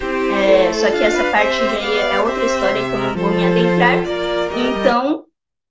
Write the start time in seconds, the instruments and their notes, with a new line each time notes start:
0.00 cello C4, viola E4, violin G4 C5
0.45 cello A3, violin A4
0.87 cello D4, viola F4, violin F5
1.13 violin B4
1.33 cello C4, viola G4, violin C5 E5
1.79 cello B3, violin D5 F5
2.23 cello C4, violin C5 E5
2.69 cello C3
2.96 violin A#4
3.13 cello F3, viola F4, violin A4 C5
4.04 cello A#3, violin A#4 D5
4.49 cello A3, viola G4, violin D#5
4.73 cello G3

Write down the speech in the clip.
é, só que essa parte já é outra história que eu não vou me adentrar, então,